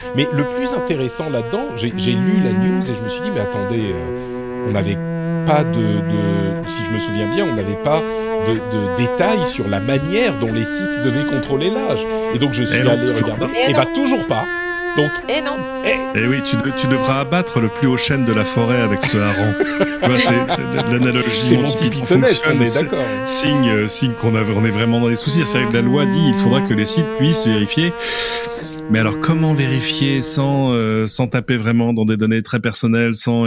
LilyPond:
\new Staff \with { instrumentName = "cello" } { \time 4/4 \tempo 4 = 63 b4 ais4 fis4 b4 | b,4 e2 e'4 | a4 b4 cis'4 d'4 | a4 d'4 e'4 f'4 |
c'4 cis'8 c'8 ais4 c'4 | d'4 c'8 ais8 a4 ais4 | c'4 ais4. gis8 g4 | a4 ais4 dis2 | }